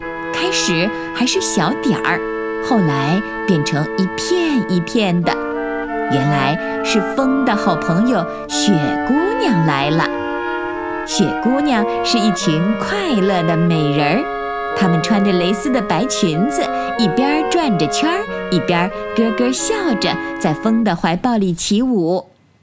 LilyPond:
<<
  \new Staff \with { instrumentName = "flute" } { \time 4/4 \tempo 4 = 92 b'2 cis''2~ | cis''1 | d''8 e''8 f''4 e''4 d''4~ | d''4 fis''4 a''4 gis''4~ |
gis''4 fis''4 f''4 dis''4~ | dis''4 f''2. | dis''4 f''4 fis''4 f''4 | dis''2 cis''2 | }
  \new Staff \with { instrumentName = "oboe" } { \time 4/4 gis'2 a'2~ | a'1 | f'8 g'8 a'4. g'8 f'4~ | f'4 a'2 b'8 ais'8~ |
ais'8 a'8 ais'8 c''8 cis''2 | c''4 cis''2.~ | cis''8 c''8 cis''4. c''8 cis''4~ | cis''4 c''4 gis'2 | }
  \new Staff \with { instrumentName = "clarinet" } { \time 4/4 e'1~ | e'1 | d'2 cis'4 a4~ | a4 d'4 e'4 f'4~ |
f'4 dis'4 f'4 ais'4 | gis'1~ | gis'2 fis'4 gis'4 | ais'4 gis'8 fis'8 e'2 | }
  \new Staff \with { instrumentName = "bassoon" } { \time 4/4 e2 a2~ | a1 | ais4 a8 g8 a4 d4~ | d4 d'4 cis'4 d'4 |
dis'2 ais8 gis8 g4 | gis4 cis4. dis8 f8 fis8 | gis4 cis'8 c'8 ais4 gis4 | fis4 gis4 cis2 | }
>>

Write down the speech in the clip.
开始还是小点儿，后来变成一片一片的。原来是风的好朋友雪姑娘来了。雪姑娘是一群快乐的美人儿。她们穿着蕾丝的白裙子，一边转着圈儿，一边咯咯笑着，在风的怀抱里起舞。